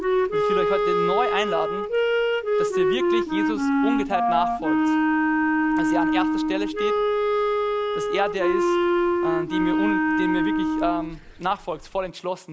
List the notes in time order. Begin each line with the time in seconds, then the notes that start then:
0.00 F#4
0.29 G#4
1.89 A#4
2.43 G#4
2.70 F#4
2.97 F4
3.26 D#4
3.53 C#4
4.07 A#3
4.59 D#4
6.73 G#4
8.38 F4
9.46 D#4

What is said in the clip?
Und ich will euch heute neu einladen, dass ihr wirklich Jesus ungeteilt nachfolgt. Dass er an erster Stelle steht, dass er der ist, äh, dem un, dem ihr wirklich ähm, nachfolgt, voll entschlossen,